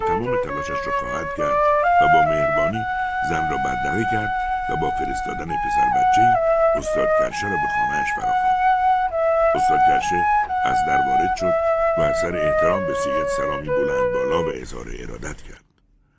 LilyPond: \new Staff \with { instrumentName = "flute" } { \time 4/4 \tempo 4 = 132 a'8 b'8 cis''2 d''4 | f''4 e''4 fis''2~ | fis''1 | gis''4 fis''4 e''4 dis''4 |
gis''2 fis''2 | e''4 fis''4 gis''4 fis''4~ | fis''4 e''2 dis''4 | cis''2 b'2 | }